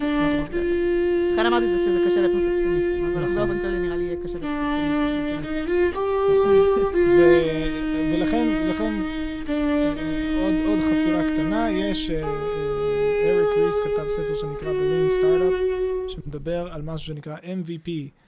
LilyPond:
\new Staff \with { instrumentName = "viola" } { \time 4/4 \tempo 4 = 119 d'4 f'2.~ | f'1~ | f'8. d'2 dis'8 f'8 g'16~ | g'4.~ g'16 f'4 dis'4~ dis'16~ |
dis'2~ dis'8. d'4 dis'16~ | dis'1~ | dis'16 gis'2.~ gis'8.~ | gis'4 fis'2. | }